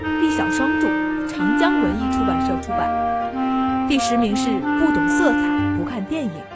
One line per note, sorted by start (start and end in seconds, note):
0.00 1.32 D#4
1.35 1.95 D4
1.95 2.61 C4
2.66 3.31 A#3
3.31 3.93 C4
3.93 4.26 A#3
4.28 4.61 C4
4.61 5.92 D4